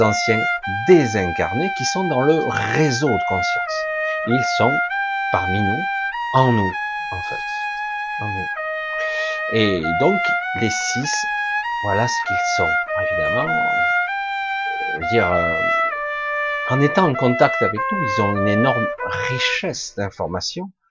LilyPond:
\new Staff \with { instrumentName = "trumpet" } { \time 4/4 \tempo 4 = 98 f''4 g''2.~ | g''4 f''4 dis''4 f''4 | g''2 ais''4 gis''4~ | gis''2 dis''2 |
f''4 fis''4 gis''4 ais''4 | f''4 dis''4 f''4 g''4~ | g''8 f''8 e''4 d''2 | e''4 c''4 d''4 b'4 | }